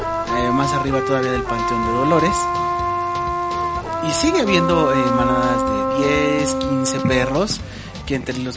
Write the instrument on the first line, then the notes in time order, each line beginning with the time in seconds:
trombone
0.00 E4
0.28 F4
0.89 G4
1.46 F4
3.85 E4
4.43 C4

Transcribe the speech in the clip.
eh, más arriba todavía del Panteón de Dolores. Y sigue habiendo eh, manadas de 10, 15 perros, que entre los